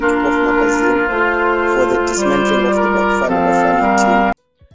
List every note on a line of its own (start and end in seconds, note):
0.00 1.09 A#3
0.00 1.08 D4
0.00 2.19 F4
0.00 1.08 A#4
1.08 2.15 A3
1.08 3.26 F4
1.08 2.17 C5
2.15 3.25 G3
2.15 2.75 C5
2.15 3.29 D5
2.75 3.28 A#4
3.26 3.80 F3
3.26 4.32 C4
3.26 3.82 A4
3.26 4.32 F5
3.80 4.32 G3
3.80 4.32 A#4